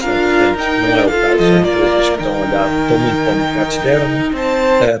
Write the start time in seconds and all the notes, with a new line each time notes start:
0.00 D4 F4 A#4 F5
0.54 D#4 G5
0.85 D4
1.07 F4 A4 F5
1.13 F4
1.38 F3 D#5
1.62 A#3 A#4 D5
2.18 D#3 D#4 G5
3.82 D#4
4.32 C4 C5 A5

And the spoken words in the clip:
estão presentes, não é o caso, são empresas que estão a olhar, estão muito para o mercado externo, uh,